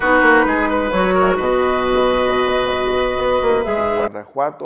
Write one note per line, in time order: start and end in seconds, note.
0.00 0.22 B3
0.00 0.92 D#4
0.00 0.45 F#4
0.00 0.90 B4
0.22 0.44 A#3
0.46 0.91 G#3
0.46 0.69 G#4
0.69 1.14 B4
0.90 1.37 F#3
0.90 3.64 F#4
0.90 1.36 C#5
1.14 1.36 A#4
1.36 3.17 B2
1.36 4.08 B4
1.36 3.63 D#5
3.17 3.39 B3
3.42 3.64 A#3
3.63 4.08 G#3
3.63 4.08 G#4
3.63 4.08 E5